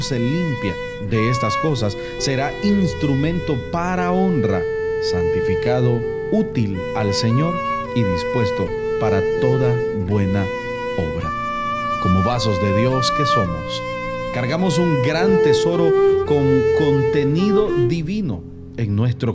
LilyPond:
\new Staff \with { instrumentName = "viola" } { \time 4/4 \tempo 4 = 107 b'2 cis''4 b'4~ | b'2. a'4~ | a'1 | b'4 cis''4 b'4. a'8~ |
a'2 b'2 | d''2 c''4 d''4 | c''2 b'4 a'4 | g'4 a'2 g'8 f'8 | }